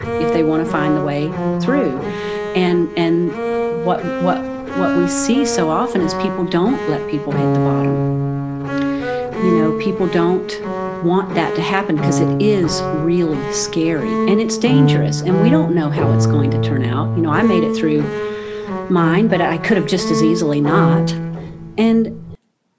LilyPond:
\new Staff \with { instrumentName = "double bass" } { \time 4/4 \tempo 4 = 90 ais4 fis4 f8 fis8 gis4~ | gis4 ais4 c'4 cis'4 | ais4 fis4 gis4 cis4~ | cis4 cis'8 b8 a4 gis4 |
fis4 gis4 cis4 fis4 | gis4 a4 d4 e4 | a,2 a4 gis4 | fis8 e8 fis8 gis8 a4 e4 | }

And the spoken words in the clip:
if they want to find the way through and and what what what we see so often is people don't let people hit the bottom. You know, people don't want that to happen because it is really scary and it's dangerous and we don't know how it's going to turn out. You know, I made it through mine, but I could have just as easily not. And